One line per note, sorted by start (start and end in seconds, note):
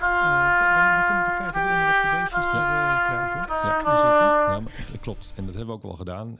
0.00 1.52 F4
1.52 2.29 G4
2.31 3.47 F4
3.47 3.83 D#4
3.83 4.60 D4